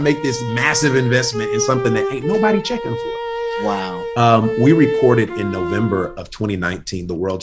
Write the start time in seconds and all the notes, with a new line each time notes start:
0.00 A#4
1.32 G#4
1.73 G4
2.22 A4
2.64 A#4
4.39 A4
5.28 F4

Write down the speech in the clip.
make this massive investment in something that ain't nobody checking for? Wow. Um, we recorded in November of 2019. The world